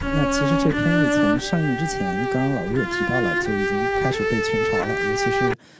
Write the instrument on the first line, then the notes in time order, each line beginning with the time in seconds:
cello
0.01 C#4
0.72 D4
1.37 G4
2.76 F4
3.45 G4
4.13 A4
4.83 G4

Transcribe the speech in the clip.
那其实这片子从上映之前，刚刚老卢也提到了，就已经开始被群嘲了。尤其是